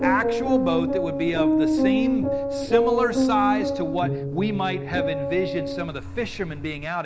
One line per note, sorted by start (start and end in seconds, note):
0.00 0.22 C4
0.22 0.44 A#3
0.44 0.87 C4
0.87 1.32 C#4
1.35 1.77 D#4
1.77 2.22 C4
2.22 2.68 C#4
2.70 3.14 A#3
3.14 3.59 C4
3.59 4.02 C#4
4.02 4.92 C#3
4.94 5.85 C#4